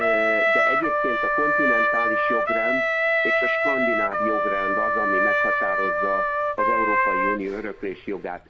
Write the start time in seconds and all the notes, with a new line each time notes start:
0.00 E5
0.83 D5
2.46 E5
4.12 D5
6.57 C5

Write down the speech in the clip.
de egyébként a kontinentális jogrend és a skandináv jogrend az, ami meghatározza az Európai Unió öröklési jogát.